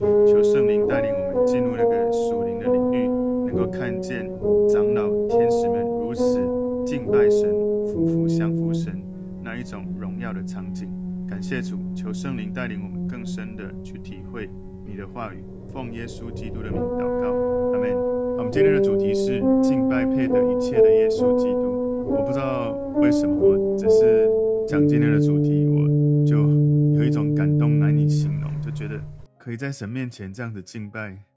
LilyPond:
\new Staff \with { instrumentName = "tuba" } { \time 4/4 \tempo 4 = 68 gis4 cis'8 b8 ais4 b4 | fis4 gis4 ais4 b4 | gis4 e4 fis2~ | fis1~ |
fis2. b4~ | b4 g4 c'4 b8 a8 | b4 cis'4 d'8 g8 a4 | d1 | }